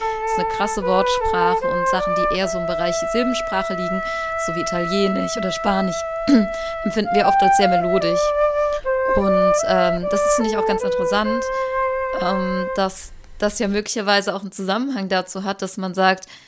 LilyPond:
\new Staff \with { instrumentName = "flute" } { \time 4/4 \tempo 4 = 150 a'2 b'4 a'4 | c''4 d''4 e''2~ | e''1~ | e''1~ |
e''4. f''8 g''4 f''8 e''8 | d''2 c''4 d''4 | e''4 d''4 a'4 b'4 | c''1 | }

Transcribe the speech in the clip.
Das ist eine krasse Wortsprache und Sachen, die eher so im Bereich Silbensprache liegen, so wie Italienisch oder Spanisch, empfinden wir oft als sehr melodisch. Und ähm, das ist, finde ich, auch ganz interessant, ähm, dass das ja möglicherweise auch einen Zusammenhang dazu hat, dass man sagt,